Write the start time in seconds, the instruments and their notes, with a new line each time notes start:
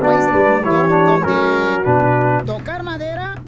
0.00 tuba B3, trombone D4, horn F#4, trumpet D5
0.31 tuba G3, horn B4
0.63 tuba E3, trombone E4, horn G4, trumpet C#5
0.89 trombone D4
1.23 tuba F#3, trombone C#4, horn F#4, trumpet A#4
1.84 tuba B2, trombone D4, trumpet B4